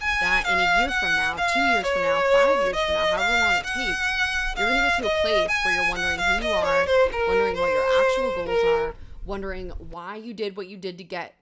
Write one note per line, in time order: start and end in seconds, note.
0.00 0.44 G#5
0.44 0.88 F5
0.88 1.33 F#5
1.37 1.82 F5
1.82 2.73 C#5
2.73 3.17 D#5
3.17 3.63 F5
3.63 4.55 F#5
4.55 5.01 F5
5.03 5.48 D#5
5.48 5.94 G#5
5.95 6.17 F#5
6.17 6.40 F5
6.41 6.63 D#5
6.63 6.86 C#5
6.86 7.09 C5
7.12 7.54 A#4
7.54 8.45 C5
8.46 8.91 A#4